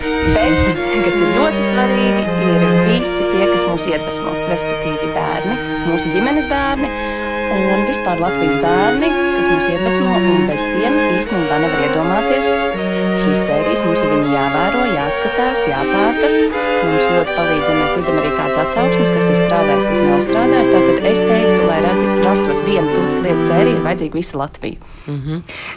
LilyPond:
<<
  \new Staff \with { instrumentName = "violin" } { \time 4/4 \tempo 4 = 80 fis''4 f''4 dis''2 | d''4 dis''2 g''4~ | g''4 gis''2 f''8 fis''8 | gis''4 ais''4 gis''4 fis''4 |
f''4 dis''2 f''4 | g''2 f''4 g''8 f''8 | e''4 d''2 c''4 | d''4 b'4 a'4 g'4 | }
  \new Staff \with { instrumentName = "violin" } { \time 4/4 ais'8 c''8 cis''2 c''4 | ais'1~ | ais'4 c''2 gis'4 | cis''2 c''4 cis''4~ |
cis''2 c''4 cis''4~ | cis''4 g'8 a'8 b'8 c''8 d''4 | c''2 b'4 g'4 | a'4 g'4. fis'8 e'4 | }
  \new Staff \with { instrumentName = "viola" } { \time 4/4 dis'4 f'4 ais'4 gis'4 | f'4 dis'2.~ | dis'2. cis'8 dis'8 | f'4 fis'8 f'8 dis'4 ais'4 |
gis'4 ais'4 gis'2 | ais'4 dis'4 gis'4 g'4~ | g'4 a'4 g'8 f'8 e'4 | d'2~ d'8 c'8 b4 | }
  \new Staff \with { instrumentName = "cello" } { \time 4/4 dis'4 ais8 gis8 g4 f4 | ais4 dis2.~ | dis4 gis2 cis4 | cis'4 fis4 gis4 ais8 c'8 |
cis'4 fis4 gis4 cis'4 | ais4 c'8 dis'8 d'8 c'8 b4 | c'4 f4 g4 c4 | fis4 g4 d4 e4 | }
>>